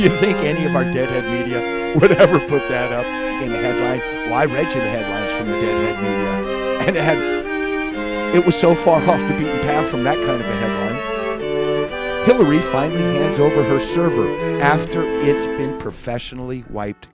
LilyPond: <<
  \new Staff \with { instrumentName = "violin" } { \time 4/4 \tempo 4 = 121 f''4 gis''4 g''4 f''4 | gis''4 g''4 gis''4 f''4 | g''4 gis''4 g''4 f''4~ | f''4 dis''4 f''4 g''4 |
f''2 g''4 f''8 e''8 | d''4 e''2 d''4 | g''4 e''4 d''4 c''4 | b'2 a'2 | }
  \new Staff \with { instrumentName = "violin" } { \time 4/4 c''2 cis''8 c''8 ais'4 | c''4 cis''4 c''4 ais'4~ | ais'4 c''4 d''4 c''4 | b'4 c''4 ais'8 gis'8 g'4 |
c''4 ais'2 a'4 | d''2 cis''4 a'4 | d''4 c''8 b'8 a'2~ | a'4 gis'4 e'2 | }
  \new Staff \with { instrumentName = "viola" } { \time 4/4 gis'4 f'2.~ | f'2 dis'4 f'4 | dis'2 d'8 dis'8 f'4 | g'2 f'4 dis'4~ |
dis'4 d'2~ d'8 e'8 | f'4 ais'4 a'8 g'8 fis'4 | g'2 f'4 e'4 | f'4 e'8 d'8 c'2 | }
  \new Staff \with { instrumentName = "cello" } { \time 4/4 gis8 g8 f4 ais8 c'8 cis'4 | c'4 ais4 c'4 d'4 | dis'4 c'4 ais4 gis4 | g4 c'4 d'4 dis'4 |
gis4 ais4 g4 c'4 | ais8 a8 g4 a4 d4 | b4 c'4 f8 g8 a4 | d4 e4 a2 | }
>>